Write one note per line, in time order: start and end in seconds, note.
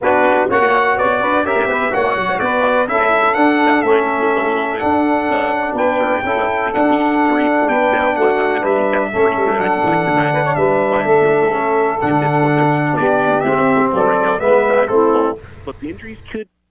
0.01 0.49 B3
0.01 0.49 D4
0.01 0.47 F#4
0.01 0.50 B4
0.47 0.96 A#3
0.47 1.44 F#4
0.47 1.19 C#5
0.47 0.97 F#5
0.96 1.20 B3
0.96 1.45 D5
1.20 1.43 D4
1.20 1.45 B4
1.43 1.66 C#4
1.43 1.90 G4
1.43 1.69 A#4
1.43 1.93 E5
1.66 1.90 B3
1.66 1.91 B4
1.90 2.16 A#3
1.90 2.86 F#4
1.90 2.39 C#5
1.90 2.39 F#5
2.16 2.40 F#3
2.39 2.88 B3
2.39 2.89 B4
2.39 2.87 D5
2.87 3.35 C#4
2.87 3.35 E4
2.87 5.76 A4
2.87 3.34 E5
3.34 3.83 D4
3.34 3.84 D4
3.34 3.82 F#5
3.82 4.79 A3
3.82 4.79 C#4
3.82 4.78 E5
4.78 6.23 D4
4.78 5.29 D4
4.78 5.74 F#5
5.29 5.74 C#4
5.74 6.22 B3
5.74 6.24 B4
5.74 6.73 G5
6.24 6.72 C#4
6.24 6.73 E4
6.24 7.68 A4
6.73 9.12 D4
6.73 7.68 D4
6.73 7.68 F#5
7.68 8.16 B3
7.68 8.15 B4
7.68 8.16 G5
8.15 8.64 A3
8.15 8.60 F#4
8.15 8.64 F#5
8.60 9.12 G3
8.60 9.08 B4
8.60 9.60 E5
9.12 9.37 A3
9.12 9.58 C#4
9.12 10.32 A4
9.37 9.58 G3
9.58 9.82 F#3
9.58 11.50 D4
9.58 10.55 F#5
9.83 10.07 E3
10.07 10.55 D3
10.32 10.43 B4
10.43 10.55 C#5
10.55 11.04 G3
10.55 11.04 B4
10.55 11.99 E5
11.04 12.00 A3
11.04 12.96 A4
11.51 11.99 C#4
12.01 12.98 D3
12.01 13.45 D4
12.01 12.96 F#5
12.96 13.43 B3
12.96 13.93 G4
12.96 13.40 D5
13.40 13.91 C4
13.40 14.38 C4
13.40 13.88 E5
13.93 14.39 F#3
13.93 14.40 A4
13.93 14.39 D5
14.38 14.87 G#3
14.38 14.86 B3
14.38 14.88 B4
14.38 14.87 E5
14.87 15.37 A3
14.87 15.35 C4
14.87 15.37 E4
14.87 15.35 A4